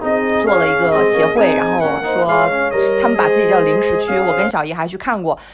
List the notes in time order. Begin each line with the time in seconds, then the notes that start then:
0.00 C4 D#4 G#4 D#5
0.44 C#4 F5
0.91 G#3 C4 D#5
1.12 A#3 C#4
1.36 C4 D#4 G#5
1.80 A#3 C#4 A#4 F#5
2.03 D#4 C5
2.27 G#3 F4 C#5 F5
2.51 C#4
2.70 G3 A#4 D#5
3.14 G#3 G#4 C5
4.06 C#4 C#5 F5
4.29 C5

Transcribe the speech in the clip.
做了一个协会，然后说。他们把自己叫零时区，我跟小姨还去看过。